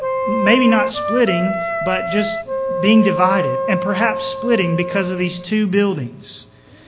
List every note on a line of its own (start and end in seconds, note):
0.00 0.91 C5
0.92 1.23 D5
1.25 2.45 E5
2.45 5.47 C5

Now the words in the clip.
maybe not splitting, but just being divided and perhaps splitting because of these two buildings.